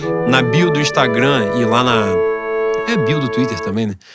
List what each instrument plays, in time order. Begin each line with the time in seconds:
0.00 tuba E3, trombone B3, horn G#4, trumpet D5
0.24 horn A4
0.47 tuba F#3, trombone A3
0.92 tuba G#3, trombone E4, horn B4
1.84 tuba A3, horn A4, trumpet C#5